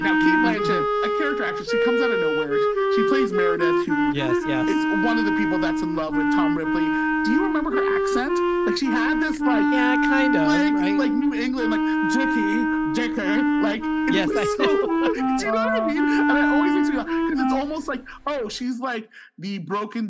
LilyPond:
\new Staff \with { instrumentName = "clarinet" } { \time 4/4 \tempo 4 = 109 dis'4 gis'2 ais'4~ | ais'8 gis'8 g'4 gis'8 f'8 d'8 dis'16 f'16 | dis'2. d'4 | dis'2 g'4 f'4 |
dis'4 d'2.~ | d'4 dis'2. | d'4 dis'4 gis'8 g'8 e'8 c'8 | a4 d'2 e'8 c'8 | }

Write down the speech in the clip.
Now, Cate Mhm. Blanchett, a character actress, she comes out of nowhere. She plays Meredith, who is Yes, yes. is one of the people that's in love with Tom Ripley. Do you remember her accent? Like she had this like yeah, kind of. like right? like New England, like Dickie, Dicker, like it Yes, was I so. know. do you know what I mean? And it always makes me laugh because it's almost like, oh, she's like the broken